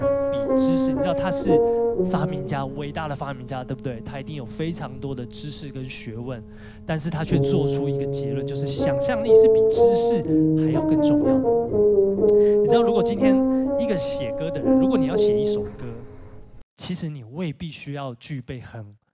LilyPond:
\new Staff \with { instrumentName = "tuba" } { \time 4/4 \tempo 4 = 123 cis'4 c'4 cis'4 ais4 | fis4 gis2.~ | gis1~ | gis2. cis4~ |
cis2 cis'4 a4 | ais4 dis4 dis'8 d'8 c'8 ais8 | gis8 g8 gis4 ais4 c'4 | cis'2 c'4 gis4 | }